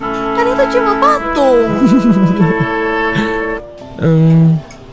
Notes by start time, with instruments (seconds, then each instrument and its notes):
0.00 bassoon A3, clarinet C#4, oboe E4, flute A4
1.19 bassoon G#3, clarinet E4, flute B4
2.37 bassoon A3, oboe A4, flute C#5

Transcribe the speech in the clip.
kan itu cuma patung. Hmm,